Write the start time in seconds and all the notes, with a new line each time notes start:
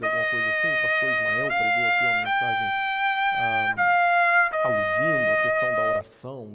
0.02 D#5
1.49 F5
2.25 G5
3.76 F5
4.52 D#5